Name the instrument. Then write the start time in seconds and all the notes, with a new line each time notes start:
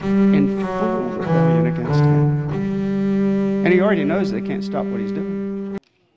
double bass
0.00 G3
0.61 F#3
1.24 E3
1.88 D3
2.51 G3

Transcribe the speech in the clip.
in full rebellion against him. And he already knows they can't stop what he's doing.